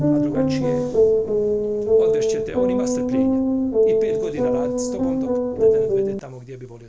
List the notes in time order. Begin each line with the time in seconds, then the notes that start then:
0.00 D4
0.34 C4
0.61 B3
0.93 A3
1.27 G#3
1.86 A3
2.54 B3
3.11 C4
3.72 A3
4.37 B3
4.98 C4
5.25 B3
5.58 A3
5.88 G3